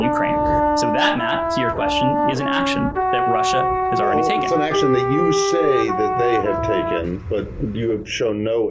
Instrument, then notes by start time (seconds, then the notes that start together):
trombone
0.00 D4
1.17 E4
1.76 D4
2.36 C#4
2.95 F#4
4.70 G4
5.87 F#4
6.44 E4